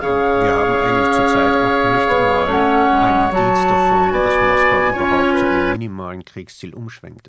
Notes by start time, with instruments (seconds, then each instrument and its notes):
0.00 bassoon C#3, clarinet G#4, oboe C#5, flute F5
0.84 bassoon C#4
2.07 bassoon B3
2.46 bassoon A3, clarinet C#4, flute F#5
2.92 bassoon G#3
3.30 bassoon F#3, clarinet F#4, flute A5
4.10 bassoon B3, oboe D5, flute G#5
4.92 bassoon C#4, clarinet F4, oboe C#5
5.33 oboe B4